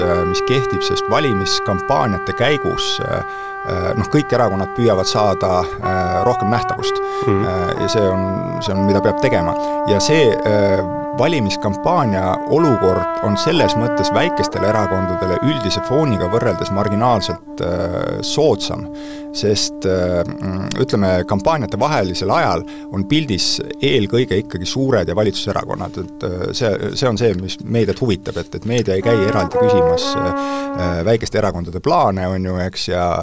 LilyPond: \new Staff \with { instrumentName = "trombone" } { \time 4/4 \tempo 4 = 62 g'1~ | g'2 fis'4 g'4 | e'4 d'2.~ | d'4 e'4 d'4 e'4~ |
e'2 d'2~ | d'1~ | d'1~ | d'2 cis'8 b8 cis'4 | }